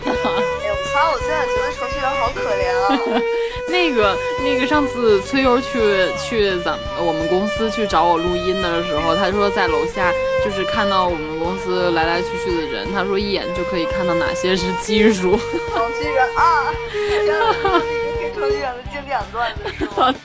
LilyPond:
\new Staff \with { instrumentName = "violin" } { \time 4/4 \tempo 4 = 103 b'4 cis''4 b'4 cis''4 | b'4 ais'4 b'2~ | b'4 cis''2 d''4~ | d''2 dis''4 d''4 |
ais'4 c''4 d''4 ais'4~ | ais'2. c''4~ | c''4 ais'8 a'8 ais'2~ | ais'4 gis'4 ais'4. gis'8 | }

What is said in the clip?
哎呀，擦！我现在觉得程序员好可怜啊。那个那个，上次崔优去去咱我们公司去找我录音的时候，他说在楼下就是看到我们公司来来去去的人，他说一眼就可以看到哪些是技术。程序员啊！天哪，这是一个黑程序员的经典段子是吗？